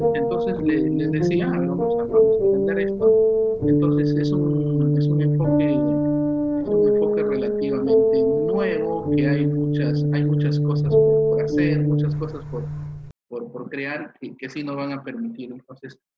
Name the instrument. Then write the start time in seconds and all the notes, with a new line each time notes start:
tuba
0.00 A#3
0.58 D#3
1.19 F3
1.78 A#3
2.11 A3
2.39 G3
2.99 A3
3.61 D3
5.44 D4
6.66 G#3
7.86 A3
9.04 D3
10.90 A3
11.49 D3